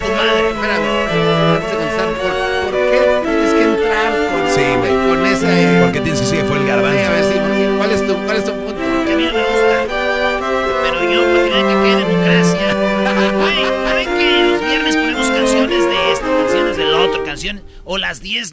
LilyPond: <<
  \new Staff \with { instrumentName = "violin" } { \time 4/4 \tempo 4 = 111 e''1 | fis''4 d''4 e''4 f''4~ | f''4 e''4 f''4 d''4~ | d''1~ |
d''16 e''8 d''16 e''16 f''4 g''4 e''8.~ | e''16 f''4 e''4 d''4.~ d''16~ | d''4 dis''4 f''4 g''4 | f''8 dis''8 cis''4 c''4 ais'4 | }
  \new Staff \with { instrumentName = "violin" } { \time 4/4 cis''4 b'8 cis''8 d''4 cis''4~ | cis''4 b'4 a'2 | g'2 a'4 g'4~ | g'1~ |
g'4~ g'16 c''4 d''4 c''8.~ | c''2.~ c''16 b'8.~ | b'4 c''4 ais'2 | c''4 ais'4 dis'8 f'8 g'4 | }
  \new Staff \with { instrumentName = "viola" } { \time 4/4 a'4 b'4 a'8 gis'8 a'4 | fis'2 e'4 d'4~ | d'4 c'2 b4~ | b1~ |
b16 e'4 a'4 g'4.~ g'16~ | g'16 f'4 g'4 a'4 g'8.~ | g'2 f'4 dis'4 | c'4 f'8 g'8 gis'4 dis'4 | }
  \new Staff \with { instrumentName = "cello" } { \time 4/4 a4 gis4 e4 a4 | ais4 b4 cis'4 d'4 | b4 c'4 f4 g4~ | g1~ |
g16 c'8 b8 a4 b4 c'8 b16~ | b16 a4 g4 f4 g8.~ | g4 c'4 d'4 dis'4 | a4 ais4 c'8 d'8 dis'4 | }
>>